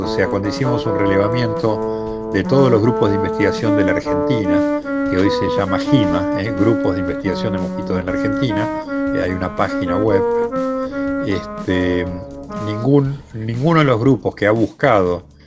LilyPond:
\new Staff \with { instrumentName = "bassoon" } { \time 4/4 \tempo 4 = 149 a,8 b,8 cis8 d8 e2 | a,2 fis4 a4~ | a4 d'4 d4 d'4 | cis'4 b4 cis'8 d'4. |
cis'2 fis2 | cis'4 dis'4 cis'4 gis4 | cis'8 c'8 ais4 c'4 cis'4 | gis4 cis2 gis4 | }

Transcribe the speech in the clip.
O sea, cuando hicimos un relevamiento de todos los grupos de investigación de la Argentina, que hoy se llama GIMA, ¿eh? Grupos de Investigación de Mosquitos en la Argentina, eh, hay una página web, este, ningún, ninguno de los grupos que ha buscado